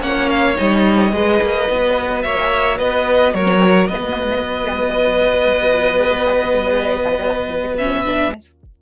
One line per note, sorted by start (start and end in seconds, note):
0.00 0.56 A#3
0.00 0.55 C#4
0.00 1.12 C#5
0.00 0.29 F#5
0.29 0.57 F5
0.55 1.12 G3
0.55 1.11 D#4
0.55 2.22 D#5
1.11 1.40 G#3
1.11 1.66 G#4
1.11 2.24 B4
1.41 1.69 A#3
1.66 2.24 B3
1.66 7.77 F#4
2.22 2.79 A#3
2.22 2.78 C#5
2.22 2.77 E5
2.78 3.34 B3
2.78 3.33 B4
2.78 3.34 D#5
3.34 3.89 F#3
3.34 3.88 A#4
3.34 3.87 C#5
3.87 8.33 B3
3.87 8.33 B4
3.87 7.76 D#5
7.77 8.05 C#4
7.77 8.33 E5
8.05 8.33 D4